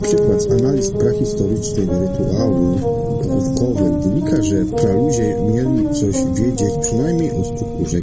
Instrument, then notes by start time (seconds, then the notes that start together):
tuba
0.01 G#3
0.46 G3
0.93 G#3
1.87 C#4
2.36 C4
2.81 A#3
3.27 C4
3.75 D4
4.20 D#4
4.72 A#3
5.64 D#4
5.84 D4
6.12 C4
6.56 A#3